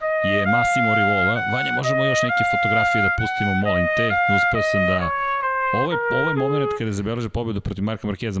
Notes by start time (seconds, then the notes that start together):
0.00 D#5
0.45 F5
1.35 F#5
1.83 D#5
2.28 F5
3.18 F#5
3.64 D#5
4.09 F5
4.54 D#5
4.99 C#5
5.42 C5
5.91 A#4
6.36 G#4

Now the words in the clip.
je Massimo Rivola. Vanja, možemo još neke fotografije da pustimo, molim te. Uspeo sam da Ovo je, ovo je moment kada zabeleže pobedu protiv Marka Markeza.